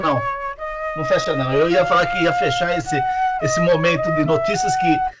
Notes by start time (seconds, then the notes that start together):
0.00 C#5
0.57 D#5
1.70 F5
2.83 F#5
3.39 D#5
3.68 C#5
3.96 D#5
4.25 E5
4.53 F#5